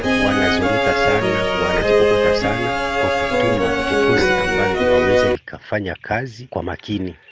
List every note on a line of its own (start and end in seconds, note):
0.00 0.62 C4
0.00 1.19 G#4
0.00 0.61 D#5
0.00 0.30 G#5
0.30 0.60 F#5
0.61 1.20 C#4
0.61 1.80 C#5
0.61 1.21 F5
1.19 1.80 F#3
1.19 1.79 A#4
1.19 2.39 D#5
1.81 2.41 G#3
1.81 3.57 G#4
1.81 2.39 C5
2.39 3.30 C#4
2.39 4.18 C#5
2.39 3.59 F5
3.30 3.58 B3
3.57 3.87 A#3
3.57 4.17 C#4
3.57 4.74 F#5
3.90 4.18 G#3
4.18 4.77 F#3
4.18 5.35 F#4
4.18 4.48 B4
4.48 4.77 A#4
4.74 5.35 B3
4.74 5.35 B4
4.74 5.34 D#5